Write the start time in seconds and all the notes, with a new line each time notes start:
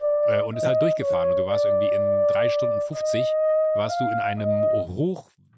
0.00 D5
0.52 D#5
0.99 C#5
1.46 D5
2.92 D#5
3.88 F5
4.37 D#5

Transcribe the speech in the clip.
Äh, und ist ja. halt durchgefahren. Und du warst irgendwie in drei Stunden 50, warst du in einem hoch,